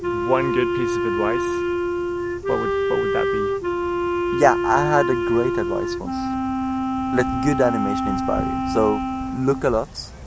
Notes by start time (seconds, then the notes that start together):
0.00 F4
2.42 G4
3.61 F4
6.02 C4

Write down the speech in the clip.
one good piece of advice, what would what would that be? Yeah, I had a great advice once. Let good animation inspire you. So look a lot,